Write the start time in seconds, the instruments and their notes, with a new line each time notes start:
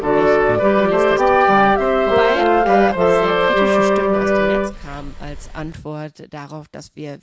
0.00 bassoon D3, clarinet F#4, oboe A4, flute D5
0.58 bassoon G3, clarinet G4, oboe B4
0.91 bassoon A3, oboe C5
1.16 bassoon B3, oboe D5, flute G5
1.47 bassoon G3
1.76 bassoon C4, oboe C5, flute E5
2.09 bassoon A#3
2.33 bassoon A3, clarinet F4, flute F5
2.63 bassoon G3, clarinet G4, oboe B4
2.91 bassoon F3, clarinet A4, oboe C5, flute E5
3.25 flute D5
3.52 bassoon G3, clarinet G4
4.12 oboe B4